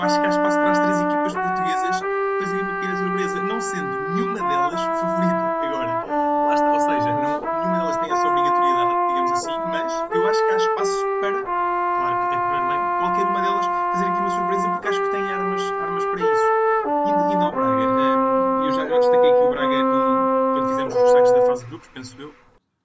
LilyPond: \new Staff \with { instrumentName = "trombone" } { \time 4/4 \tempo 4 = 89 d'2 fis'4 g'4~ | g'2~ g'8 f'8 e'4~ | e'4 d'2 e'4 | f'2 e'4 a'4 |
g'4 f'2.~ | f'2 g'2 | a'4 d'4 c'2 | b4 c'2 b4 | }